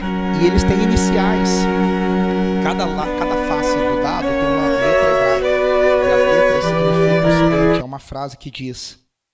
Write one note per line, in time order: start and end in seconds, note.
0.00 3.00 F#3
0.00 3.01 C#4
0.00 3.00 A#4
0.00 4.80 F#5
3.03 4.24 B3
3.03 4.19 D4
3.03 4.21 B4
4.19 5.40 A#3
4.19 4.79 C#4
4.19 5.41 C#5
4.81 6.61 F#4
4.81 5.41 E5
5.40 6.60 B3
5.40 7.21 B4
5.40 6.01 D5
6.01 6.61 C#5
6.61 7.81 E3
6.61 7.22 G4
6.61 7.81 D5
7.23 7.81 E4
7.23 7.51 A#4
7.51 7.81 G#4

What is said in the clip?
e eles têm iniciais. Cada, cada face do dado tem uma letra hebraica. E as letras significam o seguinte: é uma frase que diz: